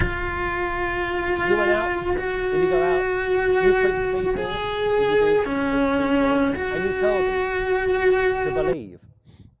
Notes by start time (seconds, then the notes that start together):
0.00 F4
2.17 F#4
4.36 G#4
5.45 C#4
6.55 F#4